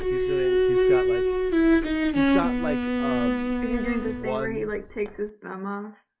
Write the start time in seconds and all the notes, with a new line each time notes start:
0.00 F#4
1.52 E4
1.83 D#4
2.13 C#4
2.42 B3